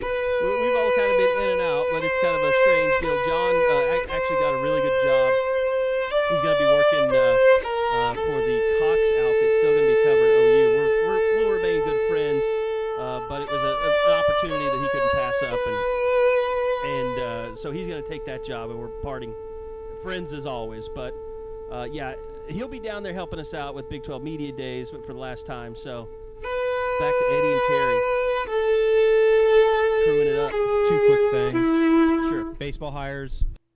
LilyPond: \new Staff \with { instrumentName = "violin" } { \time 4/4 \tempo 4 = 59 b'2 c''4 b'4 | c''2 d''4 c''8 ais'8 | a'1~ | a'4~ a'16 d''4 cis''4 b'8.~ |
b'4~ b'16 a'2~ a'8.~ | a'1~ | a'2 b'2 | a'2 gis'4 e'4 | }